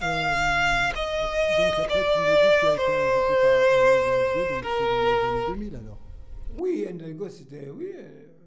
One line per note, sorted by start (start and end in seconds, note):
0.00 0.92 F5
0.95 1.87 D#5
1.89 2.77 D5
2.77 4.62 C5
4.62 5.54 A#4